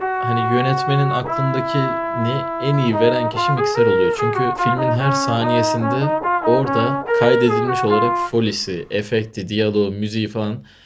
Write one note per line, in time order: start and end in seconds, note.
0.00 1.24 F#4
1.26 2.92 E4
2.92 3.33 D#4
3.36 3.56 F4
3.57 3.74 G#4
3.74 4.16 A#4
4.18 4.34 G#4
4.34 4.55 F#4
4.58 4.77 F4
4.77 4.97 D#4
4.98 5.39 C#4
5.40 5.80 D#4
5.80 6.01 C#4
6.01 6.21 D#4
6.23 6.42 F4
6.42 6.63 D#4
6.64 7.05 C#4
7.07 7.48 A#4
7.48 7.67 G#4
7.67 7.88 F#4
7.89 8.31 F4